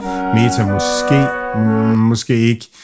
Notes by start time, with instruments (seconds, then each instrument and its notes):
0.00 bassoon F#3, clarinet C#4, oboe A#4, flute F#5
0.64 clarinet B3, bassoon B3, oboe F#4, flute D5
1.32 flute C#5
1.62 bassoon A3, clarinet C#4